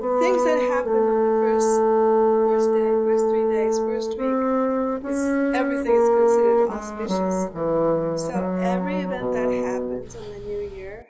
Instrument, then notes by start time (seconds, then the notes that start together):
bassoon
0.00 B3
0.83 A3
4.17 C4
5.02 C#4
5.85 A#3
6.68 G#3
7.07 F#3
7.54 E3
8.32 F#3
9.17 B2